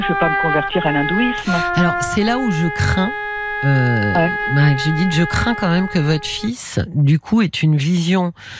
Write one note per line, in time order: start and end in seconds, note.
0.00 0.71 G4
0.71 1.43 G#4
1.46 2.18 F4
2.19 6.50 G#4